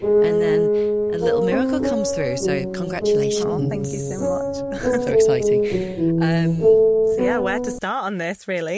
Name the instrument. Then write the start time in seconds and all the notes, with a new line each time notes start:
tuba
0.01 G#3
1.21 A#3
1.51 C4
1.82 C#4
2.40 F#3
3.00 G#3
3.58 C#3
4.20 C#4
4.83 B3
5.10 A3
5.39 G#3
5.71 F#3
5.97 E3
6.61 A3
7.18 B3